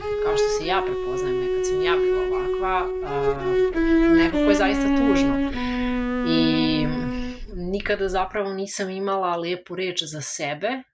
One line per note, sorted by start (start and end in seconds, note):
0.00 0.61 G#4
0.63 3.06 F#4
3.06 3.36 G#4
3.40 3.71 F#4
3.74 4.33 E4
4.33 4.60 D4
4.60 5.52 C#4
5.53 7.37 B3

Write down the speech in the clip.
kao što se ja prepoznajem, nekad sam ja bila ovakva, nekako je zaista tužno. I nikada zapravo nisam imala lepu reč za sebe,